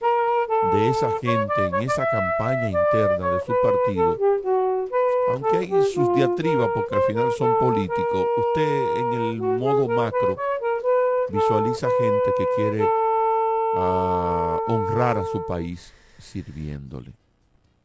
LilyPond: \new Staff \with { instrumentName = "saxophone" } { \time 4/4 \tempo 4 = 122 ais'4 a'4. cis''8 d''8 cis''16 d''16 | e''4. d''4 cis''8 b'4 | a'8 g'8 fis'4 b'4 a'8 g'8 | f'4 ais'4 c''8 ais'8 a'4 |
ais'2. fis'8 gis'8 | ais'8 b'8 cis''8 ais'8 b'4 a'4 | b'2 a'2~ | a'1 | }